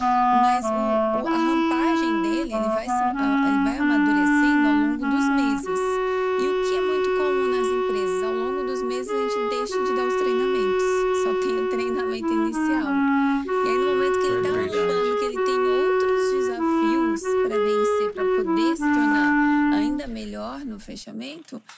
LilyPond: \new Staff \with { instrumentName = "clarinet" } { \time 4/4 \tempo 4 = 96 b4 a4 e'2 | a8 b8 cis'4 d'2 | cis'4 fis'2.~ | fis'2~ fis'8 gis'4 fis'8~ |
fis'2.~ fis'8 e'8 | dis'8 cis'4 fis'2 gis'8~ | gis'8 fis'2 e'4 fis'8 | gis'4 fis'8 e'8 d'2 | }